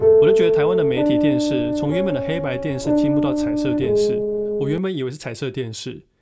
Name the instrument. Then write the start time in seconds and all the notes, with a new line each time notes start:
tuba
0.00 A3
0.95 D4
1.89 C#4
2.86 D4
3.81 G#3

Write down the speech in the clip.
我就觉得台湾的媒体电视从原本的黑白电视进步到彩色电视，我原本以为是彩色电视。